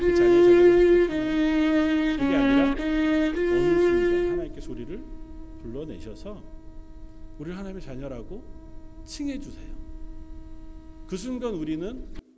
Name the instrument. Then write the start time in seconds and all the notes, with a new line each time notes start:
viola
0.00 F4
1.09 D#4
2.18 C#4
2.78 D#4
3.34 F4
4.43 D#4